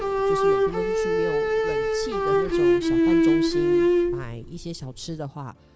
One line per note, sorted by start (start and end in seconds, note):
0.00 0.70 G4
0.73 2.11 A4
2.11 2.46 G4
2.50 2.81 F4
2.81 3.51 E4
3.51 4.21 F4